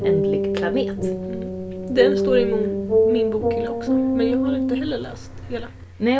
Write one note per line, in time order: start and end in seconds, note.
0.00 0.97 G3
0.99 1.95 F#3
1.95 2.89 G3
2.89 3.37 A3
3.42 3.86 A#3
3.86 4.83 C4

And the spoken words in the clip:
ändlig planet. Den står i min, min bokhylla också. Men jag har inte heller läst hela. Nej,